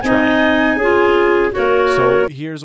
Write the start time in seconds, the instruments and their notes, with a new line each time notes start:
0.00 tuba C4, clarinet D#4 D#5, flute G#5
0.76 tuba C#4, clarinet F4 G#4
1.51 clarinet F#4 A#4, flute C#5
1.57 tuba A#3